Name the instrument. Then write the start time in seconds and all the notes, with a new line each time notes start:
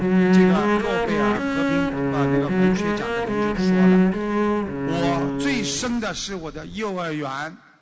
cello
0.00 F#3
0.55 G#3
0.80 A#3
1.08 G#3
1.37 C#4
1.92 C#3
2.48 F#3
2.76 G#3
2.99 A#3
3.27 G#3
3.57 F#3
4.12 G#3
4.67 C#3